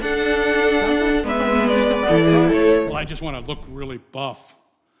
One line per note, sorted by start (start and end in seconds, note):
0.00 1.23 D4
0.00 1.24 A4
0.00 1.25 F#5
1.23 2.06 G#3
1.23 2.06 B3
1.23 2.07 B4
1.23 1.67 E5
1.67 2.50 D5
2.08 2.51 E3
2.08 2.91 E4
2.08 2.25 A4
2.25 2.46 G#4
2.47 2.93 A3
2.47 2.89 A4
2.47 2.94 C#5